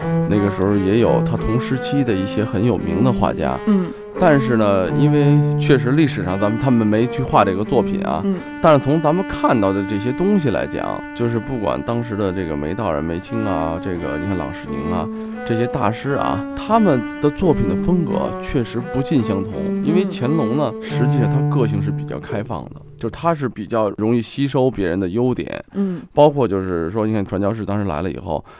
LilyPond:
\new Staff \with { instrumentName = "double bass" } { \time 4/4 \tempo 4 = 86 e8 fis8 gis8 e8 a8 b8 c'4 | g4 gis4 a4 d4~ | d4 d'4 ais8 a8 g4 | d'1~ |
d'2. cis'4 | d'4 a4 b4 cis'4 | d'4 g4 fis4 b8 a8 | g4 a4 d2 | }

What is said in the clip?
那个时候也有他同时期的一些很有名的画家，嗯。但是呢，因为确实历史上咱们他们没去画这个作品啊，嗯，但是从咱们看到的这些东西来讲，就是不管当时的这个梅道人、梅清啊，这个你看郎世宁啊这些大师啊，他们的作品的风格确实不尽相同。因为乾隆呢，实际上他个性是比较开放的，就他是比较容易吸收别人的优点，嗯，包括就是说，你看传教士当时来了以后，